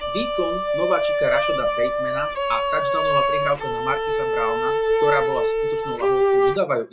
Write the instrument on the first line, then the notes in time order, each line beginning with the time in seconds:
violin
0.00 D5
2.35 C#5
3.59 A4
6.00 G4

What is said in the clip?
Výkon nováčika Rashoda Batemana a touchdownová prihrávka na Markisa Browna, ktorá bola skutočnou lahôdkou, dodávajú